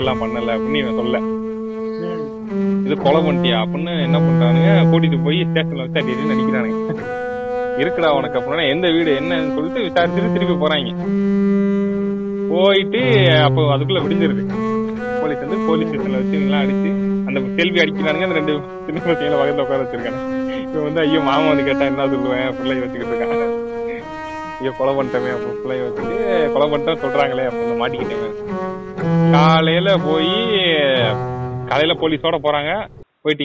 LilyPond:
\new Staff \with { instrumentName = "double bass" } { \time 4/4 \tempo 4 = 60 a2~ a8 g8 f4 | e2 a4 b4~ | b4 c'4 f4 g4~ | g4 c4 g8 a8 b8 a8 |
g2 fis4 b4 | c'4 cis'4. c'8 ais4 | dis'4 gis4 ais4 b8 ais8 | gis8 fis8 e4 fis4 b,4 | }